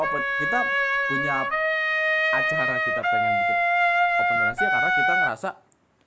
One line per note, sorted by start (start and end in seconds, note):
0.01 1.50 C#5
1.50 3.02 D#5
3.02 4.54 F5
4.57 5.29 F#5